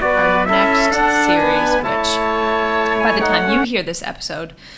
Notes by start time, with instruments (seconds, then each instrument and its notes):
0.00 cello B3, trombone F#4, oboe B4, trumpet D5
0.45 cello C#4, trombone E4, oboe A4, trumpet E5
0.91 trombone D4, cello D4, trumpet F#5
1.36 cello B3, oboe B4, trumpet G#5
1.82 cello A3, trombone E4, oboe C#5, trumpet A5
2.99 trumpet G#5
3.21 trombone D#4, trumpet F#5
3.44 trombone C#4